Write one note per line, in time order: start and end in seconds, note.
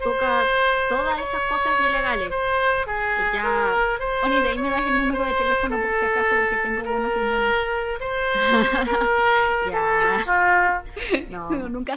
0.00 1.14 C5
1.16 2.30 C#5
2.30 2.86 C5
2.86 3.43 G#4
3.43 3.99 A#4
3.99 4.55 C5
4.55 5.12 C#5
5.12 5.69 C5
5.69 6.84 A4
6.84 7.99 A#4
8.00 8.85 C5
8.86 9.71 A#4
9.72 10.26 A4
10.26 10.83 F4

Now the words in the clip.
toca todas esas cosas ilegales que ya... Oni, de ahí me das el número de teléfono por si acaso porque tengo buenos riñones. ya. No, nunca